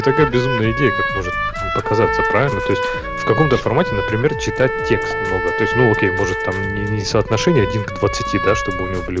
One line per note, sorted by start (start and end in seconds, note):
0.00 0.30 A4
0.31 0.61 B4
0.63 1.23 C#5
1.23 1.52 D5
1.52 1.83 E5
1.83 2.44 A4
2.44 3.02 B4
3.02 3.63 C#5
3.64 4.25 B4
4.26 7.26 A4
7.26 7.87 B4
7.87 9.08 C#5